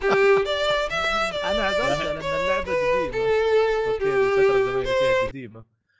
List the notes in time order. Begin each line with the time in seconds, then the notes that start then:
0.01 G4
0.45 D5
0.90 E5
1.31 D5
2.20 C#5
2.65 B4
3.12 A4
3.99 G4
4.84 C5